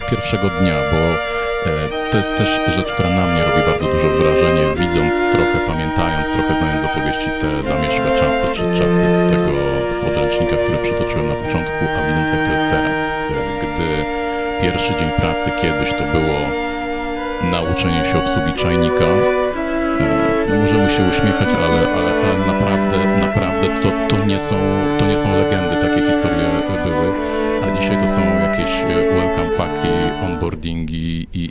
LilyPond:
<<
  \new Staff \with { instrumentName = "violin" } { \time 4/4 \tempo 4 = 63 f''2 g''4 f''4 | dis''4 f''4 g''2 | f''4 dis''4 d''2 | g''2 f''2~ |
f''2~ f''8 fis''4 d''8~ | d''8 e''4 fis''2 e''8~ | e''4. fis''2~ fis''8~ | fis''4 e''2 fis''4 | }
  \new Staff \with { instrumentName = "violin" } { \time 4/4 d''2 dis''4 d''4 | c''4 ais'2. | c''4 a'4 ais'2~ | ais'1~ |
ais'2 b'8 cis''4 b'8~ | b'4 a'4. b'4.~ | b'8 a'2.~ a'8 | b'2 a'2 | }
  \new Staff \with { instrumentName = "viola" } { \time 4/4 ais'2.~ ais'8 gis'8 | g'4 f'4 dis'2 | c'4 f'2. | dis'2 d'2~ |
d'2~ d'8 cis'4 fis'8~ | fis'8 e'4 d'2~ d'8~ | d'8 cis'4 d'2~ d'8~ | d'2 cis'4 a4 | }
  \new Staff \with { instrumentName = "cello" } { \time 4/4 ais2 dis'4 ais4 | c'4 d'4 dis'2 | a4 f4 ais4 ais,4 | dis2 ais2~ |
ais2.~ ais8 b8~ | b8 cis'4 d'8 cis'8 b8 a8 g8~ | g8 a4 d4. d'8 cis'8 | b8 a8 g4 a4 d4 | }
>>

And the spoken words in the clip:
pierwszego dnia, bo to jest też rzecz, która na mnie robi bardzo dużo wrażenie, widząc trochę, pamiętając trochę, znając opowieści te zamieszłe czasy, czy czasy z tego podręcznika, który przytoczyłem na początku, a widząc jak to jest teraz. E, gdy pierwszy dzień pracy kiedyś to było nauczenie się obsługi czajnika, e, no możemy się uśmiechać, mhm. ale, ale, ale naprawdę, naprawdę to, to, nie są, to nie są legendy, takie historie były, a dzisiaj to są jakieś e, welcome packi, onboardingi i,